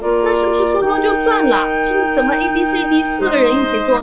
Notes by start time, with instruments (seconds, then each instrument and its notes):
0.00 bassoon A#3, clarinet F4, oboe A#4, flute D5
0.80 bassoon D#3, clarinet D#4, flute G5
3.20 bassoon G#3, oboe C5, flute D#5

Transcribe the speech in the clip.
那是不是说说就算了？是不是怎么 A B C D 四个人一起做？